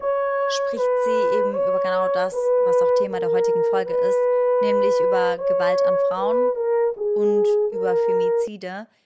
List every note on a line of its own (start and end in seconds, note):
0.00 0.76 C#5
0.76 1.52 B4
1.52 2.29 C#5
2.32 3.09 B4
3.09 3.85 A#4
3.85 5.38 B4
5.38 6.15 C#5
6.17 6.55 B4
6.55 6.94 A#4
6.97 7.71 G#4
7.71 8.48 A#4